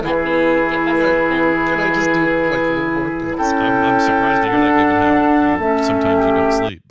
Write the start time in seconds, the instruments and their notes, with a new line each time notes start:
0.00 bassoon E3, clarinet E4, oboe G#4, flute B4
3.37 bassoon C#4, oboe A4, flute G5
4.45 bassoon D4, clarinet D4, flute F#5
5.58 bassoon A3, clarinet C#4, flute E5
6.15 oboe G4